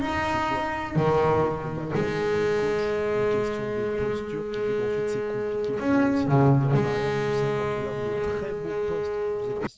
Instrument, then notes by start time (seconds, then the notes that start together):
double bass
0.00 D#4
0.95 D#3
1.94 G#3
5.79 C#4
6.27 C#3
6.73 G#3